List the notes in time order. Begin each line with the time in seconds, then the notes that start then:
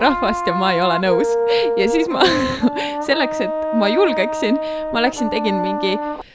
0.00 F4
1.05 A#3
2.08 C4
2.58 D4
3.11 D#4
5.14 D4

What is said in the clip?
rahvast ja ma ei ole nõus. ja siis ma selleks, et ma julgeksin, ma läksin, tegin mingi